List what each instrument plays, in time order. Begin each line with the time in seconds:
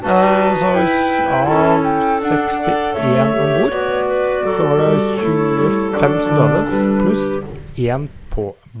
0.00 double bass D#4, clarinet F#4 B4, flute A5
0.71 double bass E4, clarinet E4, flute G5
1.45 double bass C#4, clarinet A4, flute A5
1.83 flute G5
2.20 double bass D4, clarinet D4, flute F#5
2.58 clarinet A4 D5
2.93 double bass A3, clarinet C#5, flute E5
3.34 clarinet G4
3.69 double bass B3, clarinet F#4, flute D5
4.06 clarinet B4
4.43 double bass F#3, clarinet A4
4.81 double bass G3
5.16 double bass A3, clarinet E4, flute C#5
5.56 double bass G3
5.92 double bass F#3, clarinet D4, flute D5
6.28 double bass D3
6.69 double bass G3, flute B4
7.06 clarinet G4